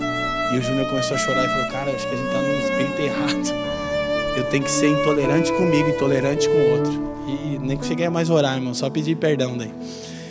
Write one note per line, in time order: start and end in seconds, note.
0.00 0.58 E5
0.60 1.12 D#5
1.12 1.69 E5
1.69 3.42 C#5
3.44 4.60 D5
4.60 5.18 C#5
5.18 6.33 B4
6.33 6.91 A4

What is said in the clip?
E o Júnior começou a chorar e falou: Cara, acho que a gente está num espírito errado. Eu tenho que ser intolerante comigo e tolerante com o outro. E nem conseguia mais orar, irmão, só pedir perdão daí.